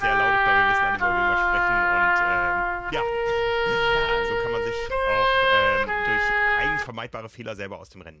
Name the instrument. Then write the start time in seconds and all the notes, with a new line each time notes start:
oboe
0.00 G4
0.99 F4
2.92 A#4
4.90 C5
5.86 G#4